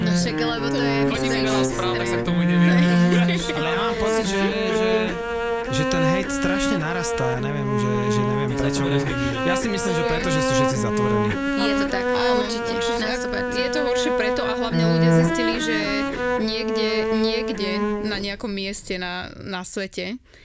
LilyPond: \new Staff \with { instrumentName = "cello" } { \time 4/4 \tempo 4 = 106 f8 dis8 cis4 c4 ais,4 | f2 ais4 a8 g8 | a4 ais4 c'4 cis'4 | ais4 gis2 cis4 |
cis'8 c'8 ais4 c'4 gis4 | cis'4 b4 ais4 b4~ | b2 e4 e'8 dis'8 | cis'8 b8 a2 gis4 | }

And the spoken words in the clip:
No však, lebo to, je ako Chodí si veľa správ, tak sa k tomu ide vyjadriť. Ale ja mám pocit, že, že, že ten hejt strašne narastá, ja neviem, že, že neviem Ty sa prečo. Ja si myslím, že preto, že sú všetci zatvorení. Je to tak, Áno, určite, určite. Ak- 100%. Je to horšie preto a hlavne ľudia zistili, že niekde, niekde na nejakom mieste na, na svete